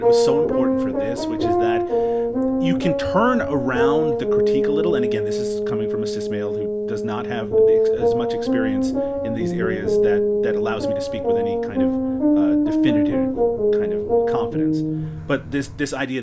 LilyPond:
\new Staff \with { instrumentName = "tuba" } { \time 4/4 \tempo 4 = 128 ais4 c'4 cis'8 dis'8 f'4 | ais4 c'4 cis'2 | ais4 gis2.~ | gis1 |
a4 ais4 c'4 cis'4 | f8 fis8 gis2 cis'4 | ais4 c'4 d'4 dis'8 d'8 | c'8 ais8 gis4 ais4 dis4 | }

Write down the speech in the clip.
it was so important for this, which is that you can turn around the critique a little. And again, this is coming from a cis male who does not have the, as much experience in these areas that that allows me to speak with any kind of uh, definitive kind of confidence. But this this idea